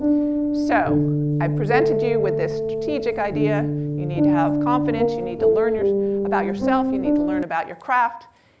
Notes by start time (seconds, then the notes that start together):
0.00 D4
0.86 D3
1.67 A3
3.31 D3
4.17 D4
4.97 A#3
5.39 A3
5.77 G3
6.60 C4
7.03 D4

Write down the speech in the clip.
So, I presented you with this strategic idea. You need to have confidence, you need to learn your, about yourself, you need to learn about your craft.